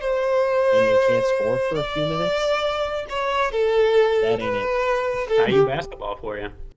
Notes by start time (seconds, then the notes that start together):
0.00 C5
1.74 D5
3.09 C#5
3.51 A4
4.39 B4
5.27 A4
5.50 G4